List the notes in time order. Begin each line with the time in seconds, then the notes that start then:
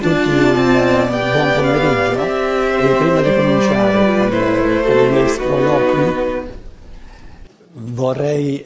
0.00 D4 F4 D5 A5
0.55 C4
1.08 B3 G4 G5
1.62 F5
2.17 C4 E5
2.69 C5
3.23 G3 D5
3.78 B4
4.04 F4
4.30 A3 E4 C5
4.82 F#4 A4
5.10 E4 G4
5.37 B3 D#4 F#4 B4